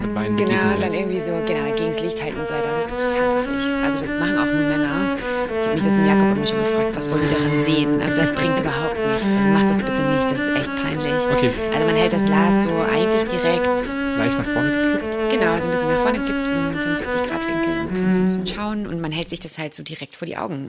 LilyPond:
\new Staff \with { instrumentName = "cello" } { \time 4/4 \tempo 4 = 104 gis2 a2 | ais4 b4 cis'4 d'4~ | d'8 cis'8 b8 a8 g4 a4 | d2 d'8 c'8 ais8 a8 |
g4 c'4 d'8 cis'8 b4 | a4 g4 a4 b4 | cis'4 d'4 a4 b4 | cis'4 d'8 b8 e'4 fis4 | }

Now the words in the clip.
mit Wein genau, begießen Genau, dann irgendwie so, genau, gegens Licht halten und so weiter. Aber das ist total affig. Also das machen auch nur Männer. Ich habe mich das in Jakob immer schon gefragt, was wollen die daran sehen? Also das bringt überhaupt nichts. Also mach das bitte nicht, das ist echt peinlich. Okay. Also man hält das Glas so eigentlich direkt leicht nach vorne gekippt? Genau, so also ein bisschen nach vorne gekippt im 45 Grad Winkel und kann so ein bisschen schauen und man hält sich das halt so direkt vor die Augen.